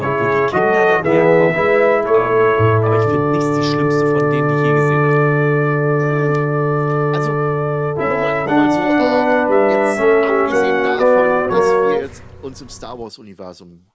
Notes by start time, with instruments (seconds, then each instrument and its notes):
0.00 tuba C#3, trombone E4, horn G#4, trumpet C#5
0.52 tuba F#3, trombone F#4, horn A4, trumpet D#5
1.01 tuba E3, trombone B3, horn G#4, trumpet E5
1.52 tuba G#3, trombone E4, horn B4
2.03 tuba A3, horn A4, trumpet C#5
2.58 tuba A2
2.82 trumpet D5
3.04 tuba D3, trombone F#4
7.96 tuba C#4, trombone E4, trumpet E5
8.47 tuba D4, trombone D4, trumpet F#5
8.97 tuba B3, horn B4
9.47 tuba G3, trumpet E5
9.96 tuba A3, trombone C#4, horn A4
10.27 horn G4
10.49 tuba A#3, horn F#4, trumpet F#5
10.98 tuba B3, trombone B3, trumpet D5
11.48 tuba F#3, trombone A#3, trumpet C#5